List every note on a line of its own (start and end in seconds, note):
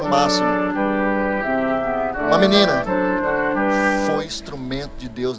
0.00 0.74 F#3
0.00 1.41 D4
0.00 0.74 A4
0.00 0.71 D5
0.74 1.44 G3
0.74 2.12 G4
0.74 1.42 B4
1.42 2.15 C3
1.42 1.79 C4
1.42 2.13 E5
1.80 2.16 B3
2.12 2.48 D3
2.12 2.86 A3
2.12 2.47 F#4
2.12 2.85 D5
2.48 2.84 E3
2.48 2.84 G4
2.84 3.19 F#3
2.84 4.27 D4
2.84 3.19 A4
2.84 3.57 C5
3.19 3.54 D3
3.19 3.54 F#4
3.54 4.24 G3
3.54 4.25 G4
3.54 4.28 B4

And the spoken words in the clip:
no máximo. Uma menina foi instrumento de Deus